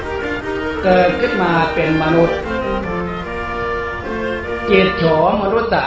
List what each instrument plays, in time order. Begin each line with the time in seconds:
0.00 double bass D#4, cello G4, oboe A#4, clarinet A#4
0.21 double bass D4, cello F4, oboe F5
0.40 cello D#4, double bass D#4, clarinet G4, oboe A#4
0.62 clarinet A#4
0.73 clarinet A4
0.79 double bass A#3, cello D4, clarinet A#4, oboe F5
1.02 double bass C4, cello D#4
1.22 double bass D4, cello F4
1.41 double bass A#3, cello D4
1.60 double bass D#4, cello D#4, oboe G5
1.82 double bass D4, cello F4
2.03 double bass C4, cello G4, clarinet D#5
2.22 double bass A#3, clarinet D5
2.43 double bass A3, cello C4, clarinet C5, oboe F5
2.61 double bass G3, clarinet A#4, oboe D#5
2.82 double bass F3, cello F4, clarinet A4, oboe D5
3.06 oboe D#5
3.22 double bass A#3, clarinet A#4, oboe D5
4.03 double bass A3, oboe C5, clarinet C5
4.42 double bass A#3, clarinet A#4, oboe D5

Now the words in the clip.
เกิดขึ้นมาเป็นมนุษย์จิตโฉมนุษย์